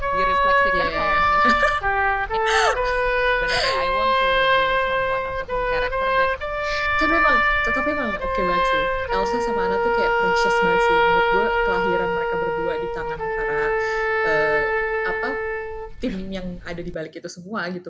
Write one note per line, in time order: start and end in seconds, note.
0.00 0.91 C#5
0.91 1.81 D5
1.81 2.26 G4
2.29 2.74 A4
2.75 3.62 B4
3.62 5.44 C5
5.48 5.90 B4
5.90 6.36 C5
6.40 8.19 D5
8.19 9.08 C5
9.08 13.17 A#4
13.18 15.91 A4